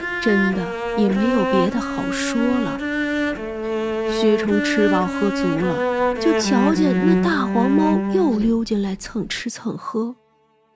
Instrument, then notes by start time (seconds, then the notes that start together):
cello
0.00 F4
0.53 A#3
1.15 C4
1.69 C#4
2.79 D4
3.36 A3
4.49 D4
5.02 C#4
5.61 B3
6.16 A3
6.44 G3
6.75 F#3
7.28 G3